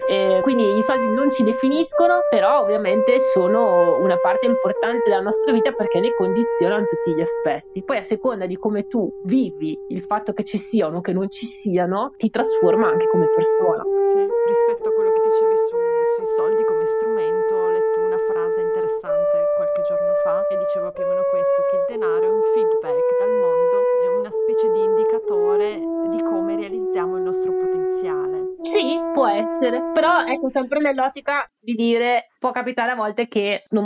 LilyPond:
\new Staff \with { instrumentName = "horn" } { \time 4/4 \tempo 4 = 63 c''2 d''4 c''4~ | c''4 ais'8 a'8 ais'2 | g'1~ | g'4 a'4. g'8 ais'8 a'8~ |
a'8 ais'8 a'2. | d''2 cis''4 a'4 | b'4. a'4 gis'8 e'4 | fis'2 e'2 | }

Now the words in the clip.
E quindi i soldi non ci definiscono, però ovviamente sono una parte importante della nostra vita perché ne condizionano tutti gli aspetti. Poi a seconda di come tu vivi il fatto che ci siano o che non ci siano, ti trasforma anche come persona. Sì, rispetto a quello che dicevi su, sui soldi come strumento, ho letto una frase interessante qualche giorno fa e diceva più o meno questo, che il denaro è un feedback dal mondo, è una specie di indicatore di come realizziamo il nostro potenziale. Sì, può essere, però ecco sempre nell'ottica di dire può capitare a volte che non